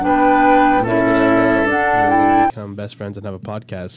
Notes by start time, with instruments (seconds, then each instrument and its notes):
0.00 bassoon B3, clarinet D4, oboe B4, flute G5
0.83 bassoon C#4, clarinet E4, oboe A4, flute E5
1.65 bassoon D4, clarinet D4, flute F#5
2.08 clarinet E4, flute G5